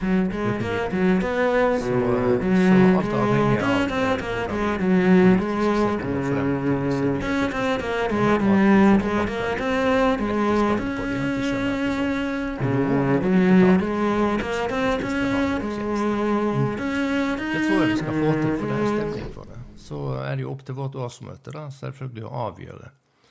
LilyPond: \new Staff \with { instrumentName = "cello" } { \time 4/4 \tempo 4 = 100 fis8 gis8 ais8 fis8 b4 b,4 | fis4 gis4 cis'8 c'8 ais8 gis8 | fis4 gis4 cis2 | cis'8 c'8 ais8 gis8 g4 gis8 ais8 |
c'4 gis4 cis'2~ | cis'4 cis4 fis4 gis4 | ais8 c'8 cis'4 gis2 | cis'4 dis'4 dis4 gis4 | }